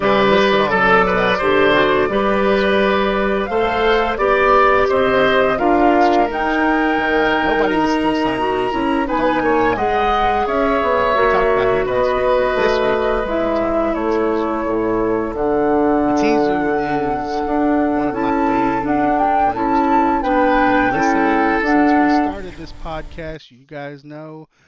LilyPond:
<<
  \new Staff \with { instrumentName = "flute" } { \time 4/4 \tempo 4 = 86 d''1~ | d''4 f''4 d''4 dis''4 | f''4 g''2 ais''4~ | ais''4 gis''4 fis''4 e''4~ |
e''4 dis''2 e''4 | cis''2 fis''2~ | fis''2 a''4 fis''8 g''8 | a''4 g''2 fis''4 | }
  \new Staff \with { instrumentName = "oboe" } { \time 4/4 b'4 a'8 b'8 c''4 b'4~ | b'4 c''4 d''4 c''4 | ais'1~ | ais'4 b'8 cis''8 dis''4 cis''4~ |
cis''4 b'2. | a'1~ | a'1~ | a'4 b'4 a'2 | }
  \new Staff \with { instrumentName = "clarinet" } { \time 4/4 g'4 a'4 g'8 fis'8 g'4~ | g'4 a'4 g'2 | f'4 dis'2. | fis'8 e'8 dis'4 gis'2 |
fis'2. e'4~ | e'2 d'2~ | d'2 e'4 d'4 | e'4 d'4 e'4 d'4 | }
  \new Staff \with { instrumentName = "bassoon" } { \time 4/4 g4 fis4 d4 g4~ | g4 a4 b4 c'4 | d'4 dis'4 dis4 dis'4~ | dis'8 cis'8 b8 ais8 gis4 cis'8 b8 |
ais4 b4 a4 gis4 | a4 a,4 d2~ | d4 d'4 cis'4 d'4 | cis'4 b4 cis'4 d'4 | }
>>